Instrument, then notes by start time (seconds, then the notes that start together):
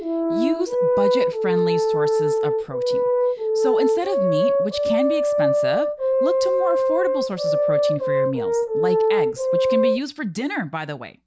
horn
0.00 E4
0.66 B4
1.32 A4
2.70 B4
3.37 A4
4.02 C#5
4.69 D5
5.98 C5
7.36 D5
7.99 C5
8.34 A#4
8.67 A4
9.36 C5